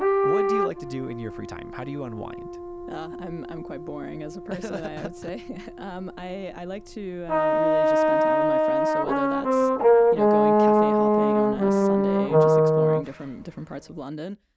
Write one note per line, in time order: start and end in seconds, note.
0.00 0.69 G4
0.69 7.28 F4
7.28 9.07 D#4
9.09 9.43 C#4
9.43 9.79 C4
9.81 10.16 A#3
10.16 11.56 G#3
11.56 12.28 G3
12.31 13.02 D#3